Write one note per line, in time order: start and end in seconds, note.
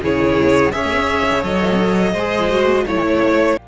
0.00 0.71 C#3
0.00 0.71 E4
0.00 0.74 G#4
0.00 0.71 C#5
0.71 1.43 C#4
0.71 1.42 G#4
0.71 2.12 C#5
0.71 1.43 E5
1.42 2.14 F#3
1.42 2.13 A4
1.42 2.86 D#5
2.12 2.85 G#3
2.12 2.50 G#4
2.12 2.84 C5
2.50 2.86 F#4
2.85 3.57 A3
2.85 3.57 E4
2.85 3.57 C#5